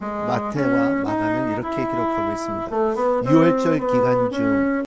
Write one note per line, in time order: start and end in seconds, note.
0.00 0.54 G#3
0.54 1.06 C#4
1.06 1.60 D#4
1.62 2.70 E4
2.70 2.95 A3
2.95 3.22 B3
3.25 3.78 C4
3.78 4.30 B3
4.30 4.84 C#4